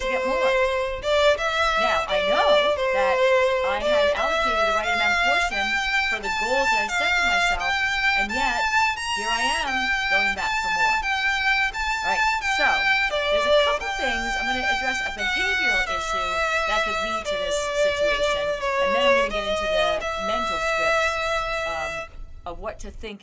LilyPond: \new Staff \with { instrumentName = "violin" } { \time 4/4 \tempo 4 = 87 c''4. d''8 e''4 d''4 | c''4. d''8 e''4 f''4 | g''4 a''4 f''4 g''4 | a''4 ais''4 g''4 a''4 |
g''4 a''4 g''4 d''4 | g''2 fis''4 e''4~ | e''4 d''2 cis''4 | dis''4 e''2. | }